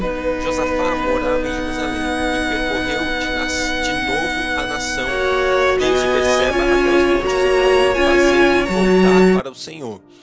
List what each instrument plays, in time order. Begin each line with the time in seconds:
0.00 cello B3, viola D#4, violin B4
1.44 violin F#5
5.05 cello A#3, viola F#4, violin C#5
5.79 cello B3, violin D#5 G#5
6.48 cello C#4, viola F4, violin C#5
7.22 cello A#3, viola F#4, violin A#5
7.94 cello C#4, viola F4, violin G#5
8.65 cello F#3, viola F#4, violin A#5